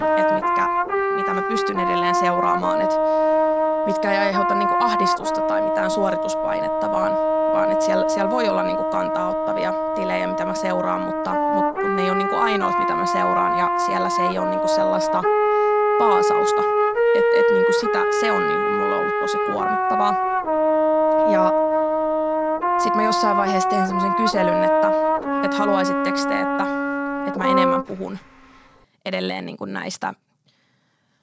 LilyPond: \new Staff \with { instrumentName = "trombone" } { \time 4/4 \tempo 4 = 69 dis'8 f'8 g'4 f'4 dis'4~ | dis'4 f'4 dis'2~ | dis'1~ | dis'4 d'8 g'4 f'4.~ |
f'8 dis'4 gis'2 ais'8~ | ais'8 gis'2 fis'4 dis'8~ | dis'2 f'4 fis'8 f'8 | dis'4 cis'2~ cis'8 c'8 | }